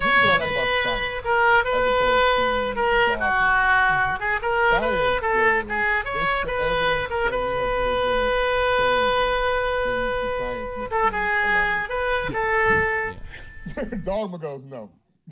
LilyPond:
\new Staff \with { instrumentName = "oboe" } { \time 4/4 \tempo 4 = 146 cis''4 b'2 ais'4 | b'2~ b'8. ais'4 fis'16~ | fis'2~ fis'16 gis'8 ais'4 b'16~ | b'8. a'4 gis'4 cis''4 b'16~ |
b'4~ b'16 ais'8 b'2~ b'16~ | b'1~ | b'2~ b'8 a'8 gis'4~ | gis'4 b'4 a'2 | }